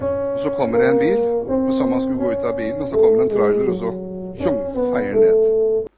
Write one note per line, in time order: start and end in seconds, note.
0.00 0.73 C#4
0.73 1.46 A#3
1.48 2.18 C4
2.18 2.91 C#4
2.92 3.29 A3
3.29 3.65 G#3
3.65 4.38 F#3
4.39 4.74 C#4
4.74 5.11 B3
5.12 5.85 A3